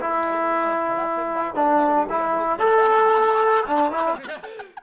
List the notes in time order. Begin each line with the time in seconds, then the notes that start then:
0.00 E4
1.54 D4
2.09 E4
2.59 A4
3.67 D4
3.91 E4